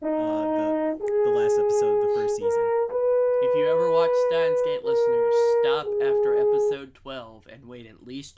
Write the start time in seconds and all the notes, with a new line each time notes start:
0.02 D#4
0.99 G#4
2.41 A#4
2.90 B4
4.83 A#4
5.83 G#4